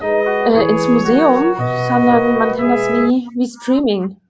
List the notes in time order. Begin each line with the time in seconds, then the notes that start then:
0.00 G#3 D#4 B4 D#5
0.25 F#4
0.53 E3 G#4 C#5
1.04 F#3 F#4 A#4
1.57 B2 B4 D#5
2.12 A#3
2.57 G#3 G#4 E5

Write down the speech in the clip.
äh, ins Museum, sondern man kann das wie, wie Streaming.